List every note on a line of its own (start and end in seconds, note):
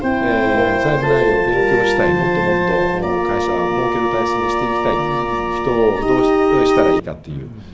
0.00 0.52 C4
0.00 1.00 E4
0.00 1.50 C5
0.00 1.01 G5
0.54 1.03 A#3
1.00 1.52 A3
1.00 6.00 F4
1.00 3.01 A5
1.52 2.02 G3
1.52 2.01 A#4
2.01 3.02 F3
2.01 3.01 C5
3.01 6.00 A#3
3.01 6.02 D5
3.01 7.00 A#5
6.00 7.00 D#4
6.00 7.00 G4
6.00 7.00 D#5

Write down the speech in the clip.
えー、財務内容を勉強したい。もっともっと会社を儲ける体質にしていきたい、人をどうしたらいいかっていう、